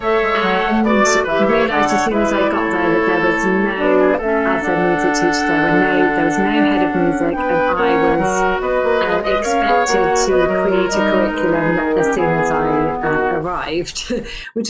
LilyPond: <<
  \new Staff \with { instrumentName = "flute" } { \time 4/4 \tempo 4 = 143 e''4 fis''4 d''4 e''4 | fis''4 e''8 d''8 cis''2~ | cis''4 d''4 e''4 fis''4~ | fis''1~ |
fis''4. g''4 fis''4.~ | fis''8 dis''2 f''4 fis''8~ | fis''8 dis''4 cis''8 dis''4 b'4 | ais'4 gis'2 fis'4 | }
  \new Staff \with { instrumentName = "oboe" } { \time 4/4 cis''2 d''4 b'8 cis''8 | d''8 cis''8 b'4 a'2~ | a'4. gis'8 a'2~ | a'1~ |
a'4. b'4 cis''4 ais'8~ | ais'8 b'4. dis''8 cis''4.~ | cis''8 b'8 ais'2~ ais'8 gis'8~ | gis'8 g'8 gis'4 e'4 fis'4 | }
  \new Staff \with { instrumentName = "clarinet" } { \time 4/4 a'2 fis'4 g'4 | a'4 e'2.~ | e'4 d'4 cis'4 d'4~ | d'1~ |
d'2~ d'8 cis'4 fis'8~ | fis'4. gis'8 b'8 ais'8 gis'8 fis'8~ | fis'4. f'8 dis'2~ | dis'8 cis'8 b2. | }
  \new Staff \with { instrumentName = "bassoon" } { \time 4/4 a8 gis8 fis8 a8 b8 a8 e4 | d4 gis4 a2~ | a4 b4 a4 d'4~ | d'4 d2~ d8 d'8~ |
d'8 cis'4 b4 ais4 fis8~ | fis8 b8 ais8 gis4 cis'8 b8 ais8~ | ais8 b8 fis4 g4 gis4 | dis4 e2 dis4 | }
>>